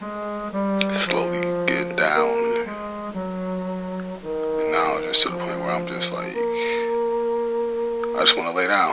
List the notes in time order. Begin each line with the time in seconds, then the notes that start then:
0.00 G#3
0.52 G3
1.05 F3
2.13 A#3
2.65 G#3
3.13 F#3
4.22 D#3
5.27 F3
6.33 A#3